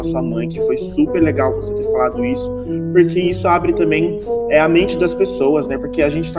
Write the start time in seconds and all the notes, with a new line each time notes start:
0.00 E3
0.56 A3
0.78 F#3
1.06 B3
1.34 A3
1.61 G#3
1.83 A3
2.14 B3
2.65 E3
3.21 F#3
3.70 G#3
4.26 A#3
4.77 B3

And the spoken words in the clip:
a sua mãe, que foi super legal você ter falado isso, porque isso abre também é, a mente das pessoas, né? Porque a gente está